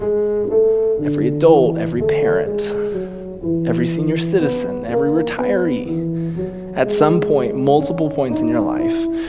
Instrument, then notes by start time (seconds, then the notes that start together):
tuba
0.00 G#3
0.49 A3
0.98 D3
1.45 E3
1.99 A3
2.45 G#3
2.92 F#3
3.42 E3
4.39 B3
4.90 A#3
5.37 B3
5.85 E3
6.36 F#3
6.83 G#3
7.79 C#4
8.30 D#4
8.78 E4